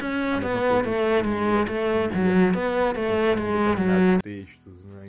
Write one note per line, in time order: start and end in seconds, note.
0.00 0.41 C#4
0.41 0.84 B3
0.84 1.24 A3
1.24 1.66 G#3
1.67 2.09 A3
2.14 2.54 F#3
2.54 2.95 B3
2.95 3.37 A3
3.37 3.77 G#3
3.77 4.19 F#3